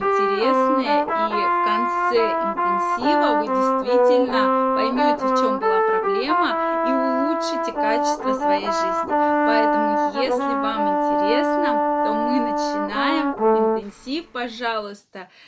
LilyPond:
\new Staff \with { instrumentName = "trombone" } { \time 4/4 \tempo 4 = 139 g'4 c'4 d'8 e'8 f'4~ | f'4 e'4 f'4 d'4 | c'4 b4 c'4. d'8 | c'4 a'4 g'8 f'8 e'4~ |
e'2 d'4 c'8 d'8 | e'4 d'2~ d'8 cis'16 b16 | cis'4 d'2.~ | d'2 cis'4 a4 | }